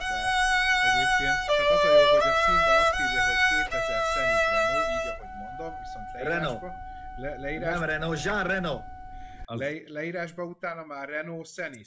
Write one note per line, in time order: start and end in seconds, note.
0.00 1.48 F#5
1.48 2.21 D5
2.21 2.93 E5
2.93 3.67 F#5
3.71 5.19 E5
5.19 9.44 F#5